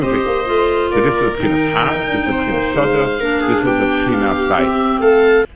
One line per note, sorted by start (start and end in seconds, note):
0.00 0.23 C4
0.00 0.44 G4
0.00 0.91 C5
0.00 0.90 D#5
0.25 0.48 A#3
0.44 0.91 A3
0.44 1.35 F4
0.90 1.36 A#3
0.90 2.28 A#4
0.90 1.35 D5
1.38 1.84 D#3
1.38 3.19 D#4
1.38 2.75 G5
1.86 2.07 D#4
2.07 2.25 D4
2.25 2.48 C4
2.25 3.20 C5
2.50 2.73 A#3
2.74 3.19 G#3
2.74 3.65 F5
3.19 3.62 A#3
3.19 4.55 D4
3.19 3.40 A#4
3.40 3.63 G#4
3.62 4.53 B3
3.62 5.01 G4
3.62 4.11 G5
4.12 4.57 F5
4.55 5.45 C4
4.55 4.99 C4
4.55 5.00 E5
4.99 5.44 A3
4.99 5.45 A4
4.99 5.45 F5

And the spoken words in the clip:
of it. So this is a Pchinas Har, this is a Pchinas Soda, this is a Pchinas Bias.